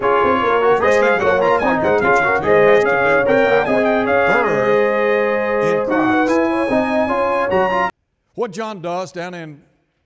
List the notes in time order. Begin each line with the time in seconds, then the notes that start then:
0.00 C#4 F4 G#4 C#5
0.23 C4
0.42 A#3 A#4
0.61 F#4
0.81 G#3 G#4 C5 D#5
1.01 F5
1.20 A#3 F#4 C#5 F#5
1.41 F4 A#5
1.58 C4 D#4 D#5 G#5
1.81 G#3 C5 F#5
2.00 C#4 F4 G#4 F5
2.23 F#4 A#4
2.42 G#3 G#4 C5 D#5
2.82 C#4 C#5 F5
3.25 C4 A#4 G5
3.45 A#3
3.64 C4 G#4 D#5 G#5
3.84 G5
4.04 C#4 C#5 F5
4.43 G#3 C5 D#5
5.87 D#4 F#4 F#5
6.09 B4
6.26 E4 G#5
6.49 C#5
6.69 C4 D#4 D#5
7.07 C#4 F4 C#5
7.49 F#3 F#4 A#5
7.70 F4